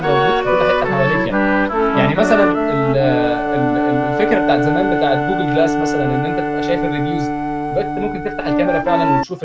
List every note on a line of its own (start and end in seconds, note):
0.00 0.44 A#3
0.00 1.07 F#4
0.00 0.44 C#5
0.00 0.42 F#5
0.44 0.87 B3
0.44 0.84 B4
0.44 0.86 D5
0.84 1.29 F#3
0.84 1.26 A4
0.84 1.29 C#5
1.09 1.28 E4
1.28 1.70 G3
1.28 1.70 D4
1.28 1.68 G4
1.28 1.71 B4
1.68 1.91 A3
1.68 2.15 C#4
1.68 2.10 E4
1.68 2.15 A4
1.92 2.13 G3
2.14 2.35 F#3
2.14 2.75 D4
2.14 2.53 F#4
2.14 2.53 D5
2.35 2.55 D3
2.53 2.96 A3
2.53 9.23 A4
2.53 2.95 E5
2.75 2.96 C#4
2.96 8.42 D3
2.96 8.82 D4
2.96 8.62 F#5
8.43 8.84 D4
8.64 8.85 G5
8.82 9.23 C#4
8.82 9.23 E4
8.82 9.23 A5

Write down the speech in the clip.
موجود في كل حتة حواليك يعني. يعني مثلا ال ال ال- الفكرة بتاعت زمان بتاعت Google Glass مثلا إن أنت تبقى شايف ال reviews دلوقتي أنت ممكن تفتح الكاميرا فعلا وتشوف